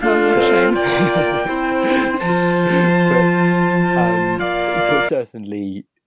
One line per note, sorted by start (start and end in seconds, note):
0.00 0.36 D4
0.00 1.44 F4
0.00 0.74 A4
0.00 0.73 F5
0.36 0.73 C4
0.73 1.46 A#3
0.73 1.47 D5
0.73 2.19 G5
1.44 2.21 C4
1.44 2.17 E4
1.44 4.39 C5
2.19 4.39 F3
2.19 5.09 F4
2.19 4.39 A5
4.39 5.09 A#3
4.39 5.09 D5
4.39 5.09 F5